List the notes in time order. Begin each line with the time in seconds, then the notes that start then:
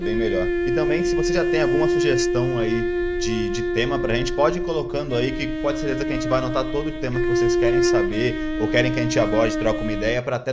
0.00 F4
5.08 D#4
7.13 F4
8.11 D#4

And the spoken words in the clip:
Bem melhor. E também, se você já tem alguma sugestão aí de, de tema pra gente, pode ir colocando aí, que pode ser certeza que a gente vai anotar todo o tema que vocês querem saber, ou querem que a gente aborde, troque uma ideia, para até